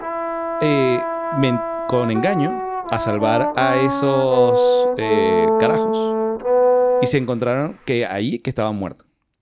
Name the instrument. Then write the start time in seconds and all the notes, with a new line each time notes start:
trombone
0.00 E4
2.14 F#4
2.85 E4
3.19 D4
3.57 C#4
4.26 B3
4.97 A3
6.40 B3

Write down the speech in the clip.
eh, con engaño a salvar a esos eh, carajos y se encontraron que ahí que estaban muertos.